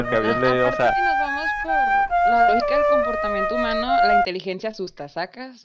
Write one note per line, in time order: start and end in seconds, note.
0.03 0.84 D#5
0.84 1.24 G5
1.24 1.65 G#5
1.67 2.08 G5
2.09 2.61 F5
2.61 3.02 D5
3.02 3.85 D#5
3.86 4.25 F5